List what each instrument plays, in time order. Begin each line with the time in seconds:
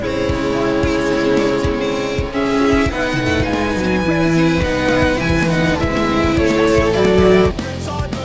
0.00 cello C#3, viola G#3, violin E4 C#5
2.31 cello C#4, viola C#4, violin G#4 E5
2.90 cello B3, viola D#4, violin B4 F#5
3.20 cello A3
3.44 cello G#3, violin G#5
3.75 cello F#3
4.02 cello E3, viola E4
4.62 cello B3, viola D#4, violin F#5
5.19 cello E3, viola E4, violin G#5
5.49 viola D#4, violin F#5
5.77 cello G#3, viola E4, violin E5
6.36 cello A3, violin A4 C#5
6.93 cello F#3, viola F#4, violin D5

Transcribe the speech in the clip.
It's been one week since you looked at me. Through your eyes in the air and said you're crazy. Five days since you tackled me. Yeah, I still got the records on